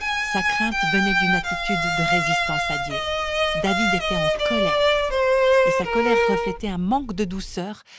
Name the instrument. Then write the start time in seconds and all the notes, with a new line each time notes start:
violin
0.00 G#5
0.71 G5
1.43 F5
2.90 D#5
3.66 F5
4.00 D#5
4.39 D5
5.10 C5
5.83 A#4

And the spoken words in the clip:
sa crainte venait d'une attitude de résistance à Dieu. David était en colère. Et sa colère reflétait un manque de douceur,